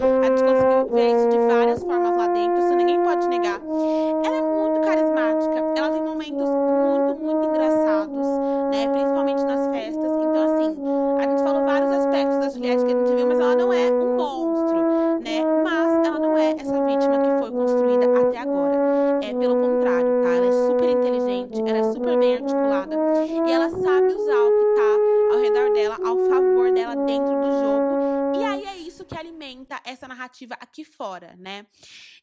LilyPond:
\new Staff \with { instrumentName = "horn" } { \time 4/4 \tempo 4 = 67 c'4 ais4 f'2 | dis'2. cis'4 | dis'4 cis'2 dis'4 | cis'2 b2 |
e'4 dis'8 e'8 dis'8 cis'4 b8~ | b8 cis'4 b2~ b8 | a8 b8 cis'8 dis'8 e'8 fis'8 gis'4~ | gis'4 fis'4 cis'2 | }